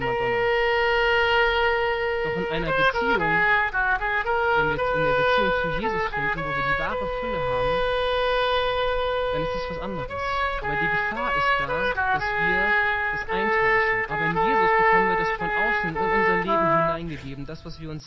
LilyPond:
\new Staff \with { instrumentName = "oboe" } { \time 4/4 \tempo 4 = 113 ais'1~ | ais'4 c''8 ais'8 gis'4 fis'8 gis'8 | ais'4 b'2 a'8 gis'8 | cis''4 b'2.~ |
b'2. cis''4 | gis'4 cis''4 b'8 fis'8 gis'4~ | gis'4 a'4. gis'8 a'4~ | a'4 gis'4 a'4 e'4 | }